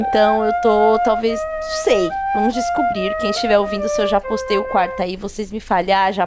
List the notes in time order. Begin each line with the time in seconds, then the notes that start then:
0.00 G5
0.38 F5
1.25 D#5
2.09 G5
2.53 F5
2.94 D#5
3.36 F5
3.59 D#5
3.78 D5
4.23 C5